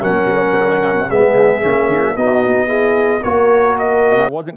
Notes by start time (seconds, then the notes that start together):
0.00 F#3 C#4 A#4 F#5
1.07 G#3 B3 G#4 E5
1.61 A#3 C#4
2.15 B3 D#4 F#4 D#5
2.67 E4 G#4
3.23 A#3 F#4 A#4 C#5
3.78 D#5